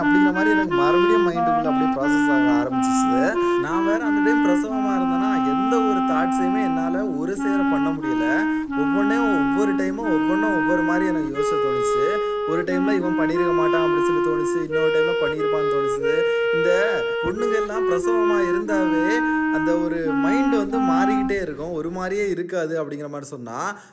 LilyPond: \new Staff \with { instrumentName = "clarinet" } { \time 4/4 \tempo 4 = 90 d'8 dis'8 f'4 ais8 c'8 d'4 | c'4 f'8 e'8 d'4 c'4~ | c'2. cis'4 | dis'4 cis'2 dis'4~ |
dis'4 gis'2 cis'8 dis'8 | f'2 ais'4 gis'4 | ais'2 gis'8 fis'8 f'4 | dis'2 cis'4 c'4 | }